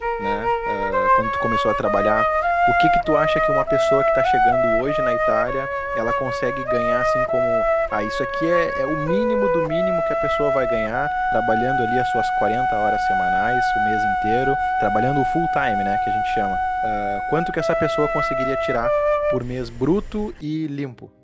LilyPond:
\new Staff \with { instrumentName = "flute" } { \time 4/4 \tempo 4 = 99 ais'4. c''8 cis''4 dis''4 | f''4 dis''4 e''4 fis''8 e''8 | dis''4 cis''2 dis''4 | e''4 cis''2 b'4 |
e''2 fis''2~ | fis''1~ | fis''1~ | fis''4 e''2 d''4 | }